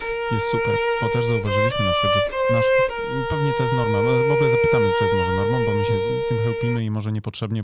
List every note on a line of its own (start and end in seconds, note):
0.00 1.44 A#4
1.46 1.70 C5
1.70 2.28 D5
2.31 2.88 C5
2.88 6.78 A#4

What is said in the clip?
jest super. Bo też zauważyliśmy na przykład, że nasz, pewnie to jest norma. W ogóle zapytamy, co jest może normą, bo my się tym chełpimy i może niepotrzebnie,